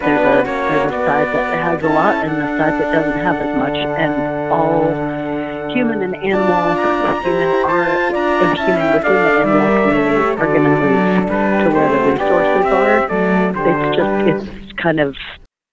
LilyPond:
<<
  \new Staff \with { instrumentName = "trumpet" } { \time 4/4 \tempo 4 = 133 b'4 cis''4 d''2 | a''4 fis''2.~ | fis''1~ | fis''2 a''4 ais''4~ |
ais''4 a''4 ais''4 a''8 g''8 | f''4 e''2 d''4~ | d''4 b'4 c''4 d''4 | e''4 d''4 c''4 b'4 | }
  \new Staff \with { instrumentName = "flute" } { \time 4/4 fis'1 | a'1~ | a'1~ | a'2 d''2 |
c''2 d''4 e''4 | d''2 cis''4 a'4~ | a'4. g'4 fis'8 g'4~ | g'4 a'4 g'8 fis'8 g'4 | }
  \new Staff \with { instrumentName = "horn" } { \time 4/4 d'4 cis'4 b2 | e'4 d'2.~ | d'1~ | d'2 f'2 |
g'4 f'2 e'4 | a'4 ais'4 a'8 g'8 fis'4 | d'2 c'4 d'4 | c'4 a4 d'2 | }
  \new Staff \with { instrumentName = "cello" } { \time 4/4 b4 ais4 b2 | cis'4 d'2. | d1~ | d2 d'2 |
e'4 f'4 d'4 cis'4 | d'4 g4 a4 d4 | fis4 g4 a4 b4 | c'4 fis4 d4 g4 | }
>>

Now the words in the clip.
There's a there's a side that has a lot and the side that doesn't have as much, and all human and animal, human are uh, human within the animal communities are going to move to where the resources are. It's just it's kind of